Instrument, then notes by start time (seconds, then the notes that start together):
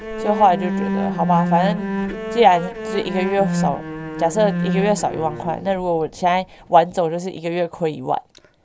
cello
0.00 A3
0.49 G3
1.12 F3
1.77 G3
2.11 A3
2.45 A#3
2.75 A3
3.05 G3
3.39 F3
3.71 D#3
4.33 F3
5.00 A#2